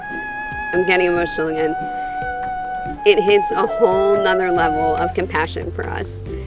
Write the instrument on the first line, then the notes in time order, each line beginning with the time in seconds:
flute
0.00 G#5
1.48 F#5
2.96 G#5
3.68 E5
4.38 F#5